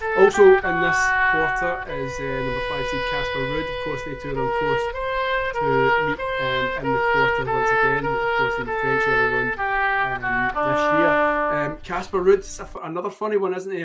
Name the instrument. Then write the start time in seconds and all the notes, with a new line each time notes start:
oboe
0.00 A4
0.32 G4
0.62 F#4
1.88 B4
4.35 A#4
4.93 C5
5.54 A#4
6.18 C5
6.83 A#4
7.46 A4
8.02 A#4
8.66 A4
9.57 G4
10.21 F#4
10.54 D4